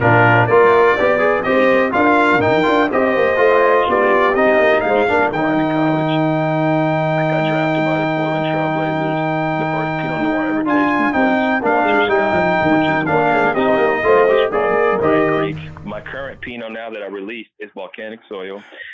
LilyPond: <<
  \new Staff \with { instrumentName = "trumpet" } { \time 4/4 \tempo 4 = 124 ais'4 d''2 dis''4 | f''4 g''4 dis''2 | d''4 dis''4 f''4 g''4~ | g''1~ |
g''1~ | g''2 gis''4 g''4 | f''4 g''2 f''4 | dis''2 d''4 dis''4 | }
  \new Staff \with { instrumentName = "horn" } { \time 4/4 f'4 ais'4 d''4 c''4 | ais'2 c''2 | g'2 c''8 ais'4.~ | ais'1~ |
ais'1~ | ais'1~ | ais'2.~ ais'8 gis'8 | g'4 c''4 ais'2 | }
  \new Staff \with { instrumentName = "trombone" } { \time 4/4 d'4 f'4 g'8 gis'8 g'4 | f'4 dis'8 f'8 g'4 f'4~ | f'4 dis'4. d'8 dis'4~ | dis'1~ |
dis'1~ | dis'2 f'4 dis'4 | d'4 dis'2 d'4 | dis'4 f'8 g'8 gis'4 g'4 | }
  \new Staff \with { instrumentName = "tuba" } { \time 4/4 ais,4 ais4 b4 c'4 | d'4 dis'8 d'8 c'8 ais8 a4 | b4 c'8 ais8 gis8 ais8 dis4~ | dis1~ |
dis1~ | dis4 dis'4 d'4 c'4 | ais8 gis8 g8 f8 dis4 ais4 | c'8 ais8 a4 ais4 dis4 | }
>>